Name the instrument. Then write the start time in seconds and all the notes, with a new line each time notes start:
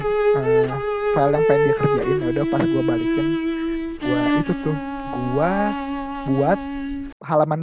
viola
0.00 G#4
0.44 A4
0.69 G#4
1.34 A4
1.77 G#4
2.03 F#4
2.19 E4
4.01 D4
4.43 C#4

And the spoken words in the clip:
ya. Eh, file yang pengen dia kerjain ya udah pas gue balikin, gua itu tuh gua buat halaman